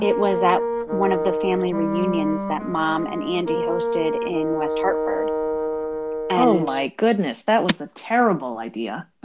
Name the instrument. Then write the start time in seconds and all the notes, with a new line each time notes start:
bassoon
0.00 A#3
0.86 D#3
1.70 G3
2.57 G#3
3.44 A#3
4.30 D#3